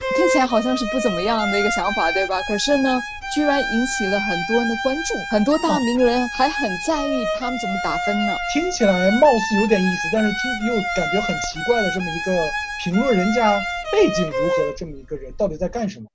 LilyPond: \new Staff \with { instrumentName = "violin" } { \time 4/4 \tempo 4 = 130 c''4 dis''2 f''4 | g''4 gis''2 g''4~ | g''1 | ais''4 gis''2 dis''4 |
f''2. fis''4 | a''4 gis''4 fis''4 f''4~ | f''4 fis''4 gis''2 | f''2 dis''4 c''4 | }